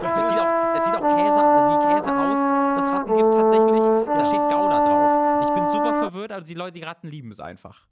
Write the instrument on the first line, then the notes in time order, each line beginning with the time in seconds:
trombone
0.00 E4
1.01 D4
2.05 C#4
3.05 A3
4.06 D4